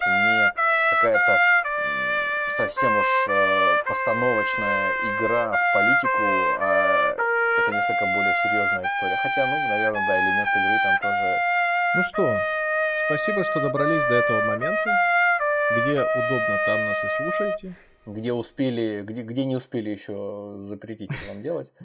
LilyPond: \new Staff \with { instrumentName = "trumpet" } { \time 4/4 \tempo 4 = 109 f''4 e''4 f''4 d''4~ | d''4 c''4 d''4 c''4~ | c''2 f''4 c''4 | d''4 ais'4 f''2 |
g''2 gis''4 g''4 | f''2 dis''2~ | dis''4 d''4. dis''8 f''4 | d''4 dis''2. | }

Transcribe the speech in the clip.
Это не какая-то совсем уж э, постановочная игра в политику, а это несколько более серьезная история. Хотя, ну, наверное, да, элемент игры там тоже. Ну что, спасибо, что добрались до этого момента. Где удобно, там нас и слушаете. Где успели, где, где не успели еще запретить это вам делать.